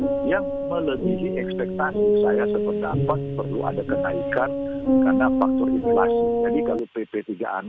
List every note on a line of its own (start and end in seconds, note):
0.00 0.97 C#4
1.02 1.92 F#3
1.92 2.89 G#3
2.93 3.88 C#3
3.88 4.85 C#4
4.85 5.82 C4
5.83 6.79 A#3